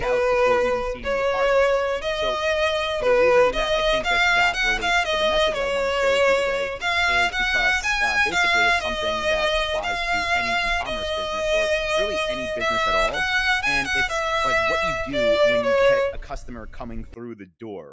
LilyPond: \new Staff \with { instrumentName = "violin" } { \time 4/4 \tempo 4 = 119 b'2 cis''2 | dis''2 b'4 dis''4 | f''4 fis''8 f''8 dis''4 cis''4~ | cis''4. f''4 fis''4 gis''8~ |
gis''8 f''4 dis''2 f''8~ | f''4. dis''2~ dis''8~ | dis''4 e''4 fis''4 gis''8 fis''8 | e''2 d''4 cis''4 | }